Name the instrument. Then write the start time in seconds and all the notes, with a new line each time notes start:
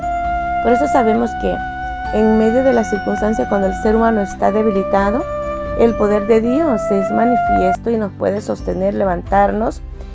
flute
0.00 F5
1.17 F#5
4.38 D5
6.42 E5
7.08 F5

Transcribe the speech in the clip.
Por eso sabemos que en medio de la circunstancia cuando el ser humano está debilitado, el poder de Dios es manifiesto y nos puede sostener, levantarnos.